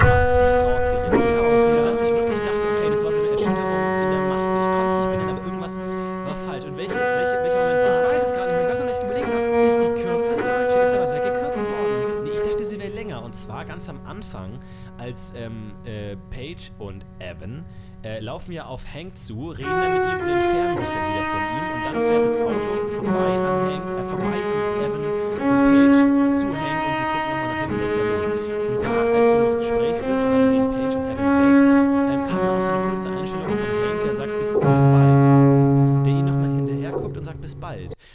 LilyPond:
\new Staff \with { instrumentName = "double bass" } { \time 4/4 \tempo 4 = 52 b4 ais4 gis4 fis4~ | fis2 b2 | ais4 b4 gis4 fis4~ | fis1~ |
fis4 fis'8 f'8 dis'4 ais8 gis8 | fis4 gis4 cis'4 dis'4 | gis4 ais4 c'4 cis'4 | fis4 gis4 cis2 | }